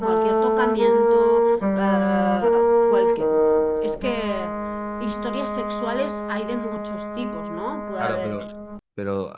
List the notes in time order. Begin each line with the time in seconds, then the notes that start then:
0.00 A3
0.77 A#3
1.60 G3
2.40 A#3
3.17 D#3
4.01 G#3